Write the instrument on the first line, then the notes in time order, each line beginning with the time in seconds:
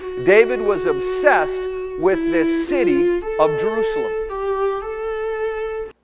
viola
0.00 F#4
2.11 E4
2.67 F4
3.22 A4
4.29 G4
4.81 A4